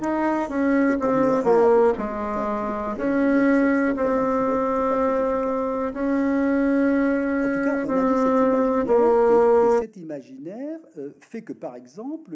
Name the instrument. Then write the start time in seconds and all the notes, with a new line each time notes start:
bassoon
0.00 D#4
0.49 C#4
0.99 C4
1.44 A#3
1.98 G#3
2.96 C#4
3.96 C4
5.93 C#4
7.87 C4
8.86 A#3